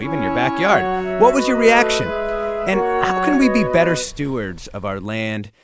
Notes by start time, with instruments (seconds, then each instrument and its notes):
0.00 bassoon C#4, clarinet E4, oboe C#5, flute G#5
0.66 bassoon F#3, clarinet F#4, flute F#5
1.03 flute E5
1.33 bassoon B3, oboe B4, flute D#5
1.71 bassoon A3
2.02 bassoon G#3, clarinet G#4, flute E5
2.68 bassoon A#3, clarinet F#4, oboe C#5, flute F#5
3.05 bassoon F#3
3.37 bassoon B3, flute D#5
3.70 oboe B4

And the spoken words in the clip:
even your backyard? What was your reaction? And how can we be better stewards of our land